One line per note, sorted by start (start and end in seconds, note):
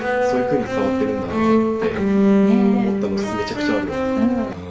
0.00 0.65 B3
0.65 1.30 C4
1.31 1.95 A3
1.97 3.23 G3
3.23 3.55 D#4
3.55 3.87 D4
3.88 4.52 C4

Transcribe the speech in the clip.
そういう風に伝わってるんだなって思ね。ったのめちゃくちゃあるわ、え、うん。